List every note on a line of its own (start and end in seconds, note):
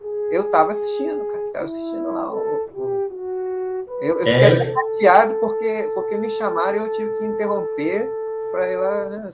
0.00 1.54 G#4
1.57 2.29 E4
2.29 2.67 A4
2.73 3.09 G4
3.09 3.86 F#4
3.87 4.63 B4
4.63 9.25 A4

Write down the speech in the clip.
eu estava assistindo, cara. Estava assistindo lá o. o... Eu, eu fiquei é... chateado porque, porque me chamaram e eu tive que interromper para ir lá, né?